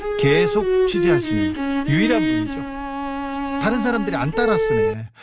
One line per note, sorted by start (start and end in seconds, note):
0.00 0.60 G#4
0.60 0.91 F#4
0.93 1.23 F4
1.23 1.54 D#4
1.55 1.85 C#4
1.85 2.45 D#4
2.45 4.31 C#4
4.32 4.94 A4